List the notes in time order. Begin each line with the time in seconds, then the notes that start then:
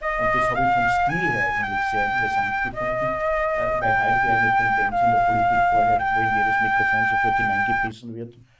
0.01 D#5
0.55 F5
1.09 G#5
1.62 G5
2.72 D#5
3.81 G5
4.90 F5
5.98 G5